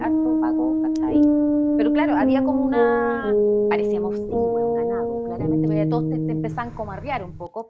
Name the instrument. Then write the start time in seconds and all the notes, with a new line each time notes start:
tuba
0.00 D#4
1.11 D4
2.19 C4
2.72 A#3
3.21 G#3
4.31 A#3
5.40 D#3